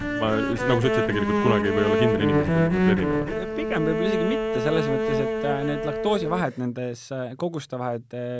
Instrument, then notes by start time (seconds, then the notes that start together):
cello
0.00 D4
0.29 C#4
0.57 B3
0.82 A3
1.11 G#3
1.64 A3
2.19 D3
2.47 E3
2.70 F#3
3.00 D3
3.30 A3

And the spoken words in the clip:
ma, nagu sa ütlesid, tegelikult kunagi ei või olla kindel, inimesed on niivõrd erinevad. pigem võib-olla isegi mitte, selles mõttes, et äh, need laktoosivahed nendes äh, koguste vahed äh,